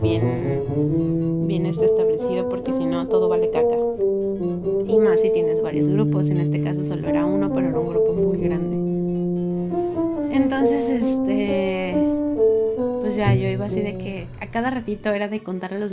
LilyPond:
\new Staff \with { instrumentName = "tuba" } { \time 4/4 \tempo 4 = 136 a,8 b,8 cis8 d8 e2 | a4 b4 c'4 a4 | ais4 g4 f8 g8 a4~ | a4 d2. |
d'4 c'8 ais8 a8 g8 f4~ | f2 f'8 e'8 d'8 c'8 | ais4 c'4 cis'4 d'4 | a4 b4 b,4 fis4 | }